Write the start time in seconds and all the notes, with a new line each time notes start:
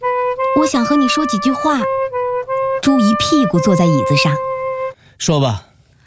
0.01 B4
0.36 C5
0.72 D5
1.78 C5
2.10 B4
2.46 C5
2.83 D5
3.52 C5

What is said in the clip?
我想和你说几句话。”猪一屁股坐在椅子上，说吧。